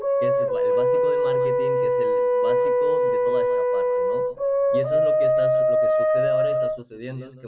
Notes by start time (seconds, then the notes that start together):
0.00 C#5
0.48 B4
4.37 C#5
4.84 D#5